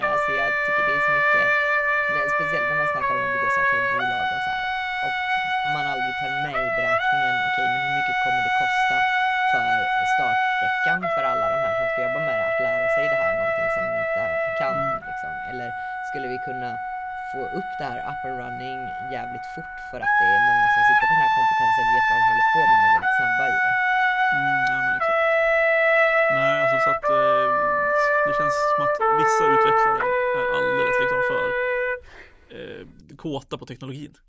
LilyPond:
\new Staff \with { instrumentName = "trumpet" } { \time 4/4 \tempo 4 = 60 d''2. cis''4 | fis''2~ fis''8 e''8 fis''4~ | fis''2. e''4~ | e''2. fis''4~ |
fis''1 | gis''4 a''2 fis''4~ | fis''4 e''2 d''4~ | d''4 a'4 b'2 | }